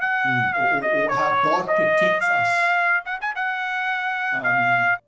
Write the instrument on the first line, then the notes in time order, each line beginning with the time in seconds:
trumpet
0.00 F#5
0.53 F5
0.81 D#5
1.08 C#5
1.67 D#5
2.20 F5
3.05 F#5
3.20 G#5
3.35 F#5
4.43 F5